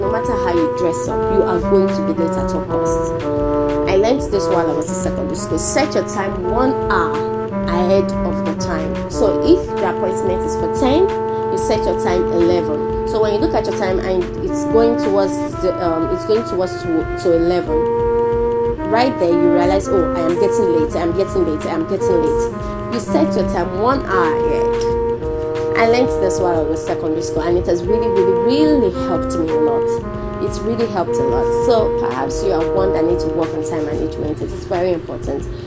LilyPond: \new Staff \with { instrumentName = "bassoon" } { \time 4/4 \tempo 4 = 56 b4 a8 g8 fis8 e8 d4 | e8 fis8 gis4 a4 g4 | fis8 d8 a2.~ | a4. d'4 e'4 f'8~ |
f'8 ais4 dis'8 d'8 c'8 ais8 gis8~ | gis8 ais8 gis8 g8 gis8 ais4 dis8~ | dis2 ais4 c'8 ais8 | gis4 ais4 dis2 | }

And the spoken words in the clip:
no matter how you dress up you are going to be late at all costs. I learned this while i was in secondary school. Set your time one hour ahead of the time. So if the appointment is for 10 you set your time 11 so when you look at your time and it's going towards the um, it's going towards to, to 11 right there you realize oh i am getting late i'm getting late i'm getting late. You set your time one hour ahead. I learned this while i was secondary school and it has really really really helped me a lot. It's really helped a lot. So perhaps you are one that needs to work on time management. It is very important.